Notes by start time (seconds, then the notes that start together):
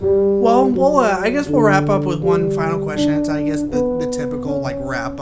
0.00 G3
0.73 F#3
1.46 D3
2.21 G3
2.95 D4
3.72 B3
4.45 C#4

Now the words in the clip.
Well, um, we'll. Uh, I guess we'll wrap up with one final question. It's I guess the the typical like wrap